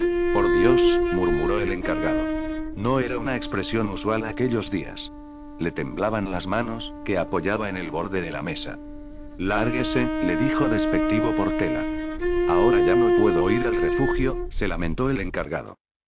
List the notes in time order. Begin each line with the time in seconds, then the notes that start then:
0.00 F4
1.82 D#4
2.72 D4
9.48 D#4
12.19 F4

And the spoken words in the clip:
Por Dios, murmuró el encargado. No era una expresión usual aquellos días. Le temblaban las manos, que apoyaba en el borde de la mesa. Lárguese, le dijo despectivo Portela. Ahora ya no puedo ir al refugio, se lamentó el encargado.